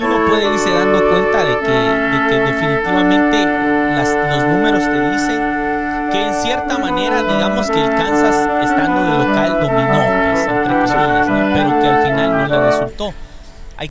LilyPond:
<<
  \new Staff \with { instrumentName = "flute" } { \time 4/4 \tempo 4 = 149 cis''4 d''2. | e''2. fis''4~ | fis''1~ | fis''1~ |
fis''2 e''2 | fis''2. e''4~ | e''2 fis''2 | e''8 fis''16 g''16 fis''4 e''4 d''4 | }
  \new Staff \with { instrumentName = "oboe" } { \time 4/4 a'1~ | a'1~ | a'1~ | a'1~ |
a'4 b'2 a'4~ | a'2 b'2 | a'2~ a'8 g'8 a'8 fis'8 | b'4 a'4. g'8 fis'4 | }
  \new Staff \with { instrumentName = "clarinet" } { \time 4/4 e'4 fis'2. | cis'2. d'4~ | d'1~ | d'1~ |
d'2. cis'4 | d'1 | cis'8 b8 cis'4 d'2~ | d'2 cis'4 a4 | }
  \new Staff \with { instrumentName = "bassoon" } { \time 4/4 a4 d2. | a2. d'4~ | d'4 d2.~ | d2. d'4~ |
d'8 cis'8 b8 a8 g4 a4 | d4 d'8 cis'8 b8 a8 g8 e8 | a8 g8 fis8 e8 d8 e8 d4 | g4 a4 a,4 d4 | }
>>